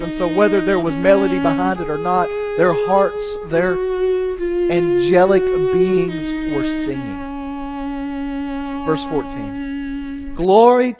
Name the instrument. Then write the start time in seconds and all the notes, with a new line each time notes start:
viola
0.00 D#4
0.86 C#4
1.75 G#4
3.50 F#4
4.38 F4
5.23 F#4
6.08 D#4
6.92 C#4